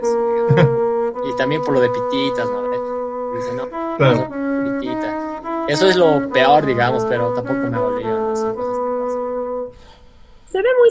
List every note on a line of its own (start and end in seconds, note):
0.00 1.12 A#3
1.12 3.69 B3
3.71 3.99 E4
4.01 4.29 D#4
4.29 4.84 C#4
4.84 5.41 D#4
5.43 5.71 E4
5.71 5.99 D#4
5.99 6.27 C#4
6.30 6.58 B3
6.58 6.85 G#3
6.85 7.14 A3
7.14 7.42 B3
7.42 7.71 C#4
7.72 8.01 B3
8.01 8.54 A3
8.54 9.68 B3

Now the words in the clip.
eso, digamos. Y también por lo de pititas, ¿no? Dice, no, pitita. Eso es lo peor, digamos, pero tampoco me volvió, ¿no? Son cosas que pasan. Se ve muy